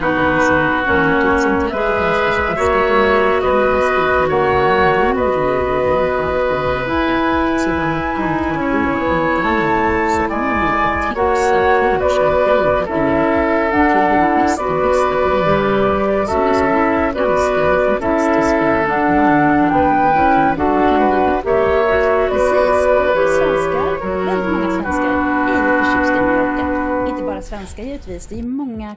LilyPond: <<
  \new Staff \with { instrumentName = "flute" } { \time 4/4 \tempo 4 = 70 b'4 cis''4 e''2 | dis''4 fis''4 dis''2 | gis''2. a''4 | gis''4 fis''4 d''4 e''4 |
fis''4 d''2 e''4 | d''4 e''4 fis''4 g''4 | fis''4 e''4 d''4 cis''4~ | cis''4 b'2. | }
  \new Staff \with { instrumentName = "oboe" } { \time 4/4 fis'2 b'4 cis''4 | b'4 cis''4 b'2~ | b'2 cis''2 | d''4 cis''4 b'4 a'4~ |
a'4 b'2 a'4 | b'4 a'2 b'4 | a'8 b'8 cis''4 b'2 | ais'4 fis'2. | }
  \new Staff \with { instrumentName = "clarinet" } { \time 4/4 dis'4 cis'4 gis'4 fis'4~ | fis'1 | e'1~ | e'4 fis'2 e'4 |
d'8 e'8 fis'4 g'4 fis'8 e'8 | fis'4 e'4 d'4. e'8 | fis'4 g'8 fis'4. g'4 | fis'8 e'8 d'2. | }
  \new Staff \with { instrumentName = "bassoon" } { \time 4/4 b4 ais4 gis4 ais4 | b4 ais4 b2 | e'4. dis'8 cis'8 b8 a4 | gis4 ais4 b4 cis'4 |
d'4 b4 g4 cis'4 | b4 cis'4 d'4 b8 cis'8 | d'4 ais4 b4 e4 | fis4 b2. | }
>>